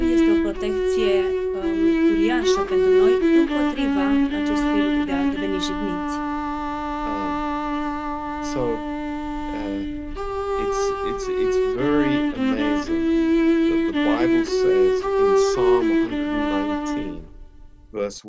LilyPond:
\new Staff \with { instrumentName = "viola" } { \time 4/4 \tempo 4 = 112 e'4 fis'2 e'4~ | e'8 fis'16 g'16 fis'4 e'8 d'8 cis'4 | d'4. cis'8 d'2~ | d'1~ |
d'2. g'4~ | g'4 fis'4 d'4 c'8 d'8 | e'2 d'8 e'8 fis'4 | g'4 fis'8 e'8 d'2 | }